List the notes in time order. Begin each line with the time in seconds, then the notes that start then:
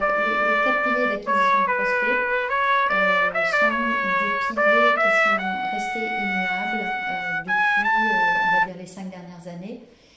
0.00 D5
1.26 C#5
1.67 B4
2.49 C#5
2.89 D5
3.33 E5
3.52 D5
3.70 C#5
4.56 D5
4.96 E5
5.38 F#5
7.46 G#5
7.83 A5